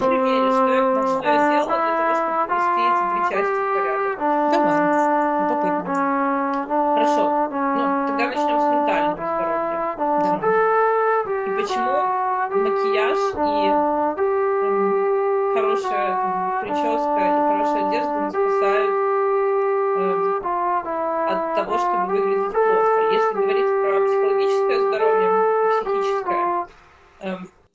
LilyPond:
\new Staff \with { instrumentName = "trombone" } { \time 4/4 \tempo 4 = 72 c'4. d'8 e'4 f'4 | g'4 d'2 cis'4 | d'4 cis'4 d'4 e'4 | d'8 a'4 g'8 fis'4 g'4 |
d'4 g'2 fis'4 | d'2 g'2~ | g'8 f'8 e'4 f'8 g'8 a'4 | g'2 a'4 g'8 f'8 | }